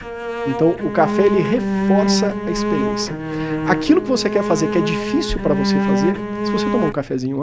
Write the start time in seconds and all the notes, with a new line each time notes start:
0.01 A#3
0.79 G#3
1.56 G3
2.29 G#3
3.10 D#3
3.86 G#3
5.38 G3
6.16 G#3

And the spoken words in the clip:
Então, o café ele reforça a experiência. Aquilo que você quer fazer que é difícil para você fazer, se você tomar um cafezinho